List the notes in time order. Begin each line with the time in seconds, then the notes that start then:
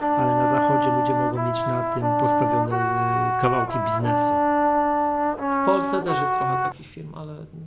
0.00 D4
1.35 E4
2.01 D4
2.71 F#4
3.68 E4
4.02 D4
5.38 C#4
6.06 F#4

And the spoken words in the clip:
ale na zachodzie ludzie mogą mieć na tym postawione y, kawałki biznesu. W Polsce też jest trochę takich firm, ale